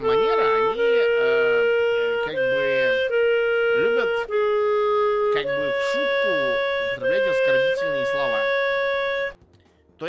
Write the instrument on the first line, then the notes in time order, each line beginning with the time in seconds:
clarinet
0.00 A4
0.75 A#4
2.32 C5
3.09 A#4
4.28 G#4
5.43 C#5
7.00 C5
7.76 C#5